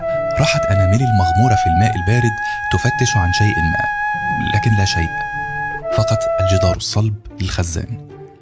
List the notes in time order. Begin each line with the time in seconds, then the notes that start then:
0.00 E5
0.98 F#5
1.92 G#5
5.82 E5